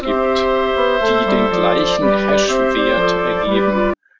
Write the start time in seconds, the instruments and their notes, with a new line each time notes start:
0.00 bassoon C4, clarinet G4, oboe C5, flute E5
0.75 bassoon B3
1.00 bassoon A3, clarinet A4
1.25 bassoon G3
1.50 bassoon F3, flute D5
1.99 bassoon G3, clarinet G4, oboe B4
2.46 bassoon C4, oboe C5, flute E5
2.75 flute D5
2.95 bassoon F3, clarinet A4
3.45 bassoon G3, clarinet G4, oboe B4
3.73 clarinet F4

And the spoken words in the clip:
gibt, die den gleichen Hash-Wert ergeben,